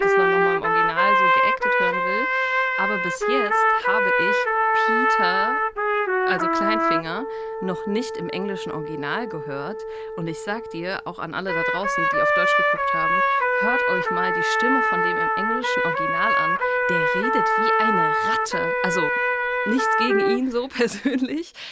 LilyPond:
\new Staff \with { instrumentName = "trumpet" } { \time 4/4 \tempo 4 = 94 g'4 a'8 c''4 b'8 c''4~ | c''4 gis'8 a'8 b'4 a'4~ | a'4 gis'8 fis'8 e'4 a'4~ | a'1~ |
a'2 b'8 cis''8 d''4 | cis''4 b'4 a'2~ | a'8 b'8 cis''4 b'4 a'4~ | a'4 b'2 a'8 g'8 | }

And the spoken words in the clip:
das dann nochmal im Original so geactet hören will. Aber bis jetzt habe ich Peter also Kleinfinger, noch nicht im englischen Original gehört. Und ich sag dir, auch an alle da draußen, die auf Deutsch geguckt haben, hört euch mal die Stimme von dem im englischen Original an. Der redet wie eine Ratte. Also nichts gegen ihn so persönlich,